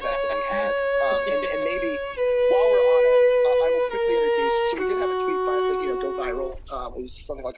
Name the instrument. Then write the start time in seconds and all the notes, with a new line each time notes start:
violin
0.00 C#5
2.17 B4
3.89 A#4
4.78 F#4